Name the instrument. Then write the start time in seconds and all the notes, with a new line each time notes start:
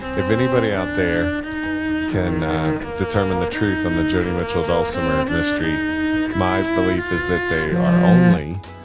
cello
0.00 C4
0.75 D4
1.43 D#4
2.12 D#3
2.82 A#3
3.51 D#4
4.24 A#3
4.93 C4
5.27 D4
5.60 D#4
6.31 E4
6.97 F4
7.70 F3